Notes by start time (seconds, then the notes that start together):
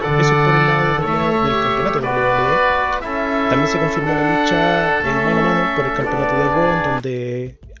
0.00 D3 A4 D5 F#5
1.00 A3 C#5 E5
1.50 G4
2.02 B3 F#4 B4 D5
3.00 C#4 E4 A4 E5
4.04 D4 F#5
5.01 A3 C#4 E5
6.03 B3 D4 D5
6.51 G#4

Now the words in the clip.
Eso es por el lado de del campeonato WWE. También se confirmó la lucha eh, mano a mano por el campeonato de Raw, en donde